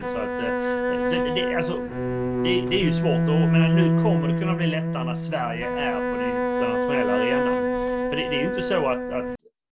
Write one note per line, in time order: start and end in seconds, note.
0.01 1.89 B3
1.89 2.80 B2
2.80 5.60 E3
5.60 9.35 B3